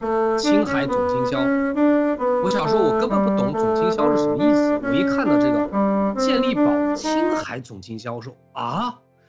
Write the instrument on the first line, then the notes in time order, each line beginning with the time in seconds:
bassoon
0.01 A3
0.43 D4
0.65 C#4
0.87 B3
1.31 C#4
1.74 D4
2.18 B3
2.62 A3
3.08 G3
3.52 A3
3.96 D3
4.37 D4
4.81 C#4
5.23 D4
5.72 G3
6.14 C4
6.54 D4
7.03 D#4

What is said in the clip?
“青海总经销”。我小时候我根本不懂总经销是什么意思，我一看到这个健力宝青海总经销，我说啊，